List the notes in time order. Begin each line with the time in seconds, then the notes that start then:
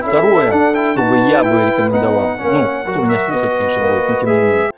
0.00 C#4 E4 A4 E5
0.50 D4 F#5
0.74 E4 G5
0.96 D#4 F#4 B4 A5
1.42 E4 G5
1.91 B3 D#4 F#5
2.38 A#3 C#4 C#5
2.84 F#3 F#4 A#4
3.08 E5
3.31 B3 B4 D#5
3.79 A#3
4.25 G#3 G#4 E5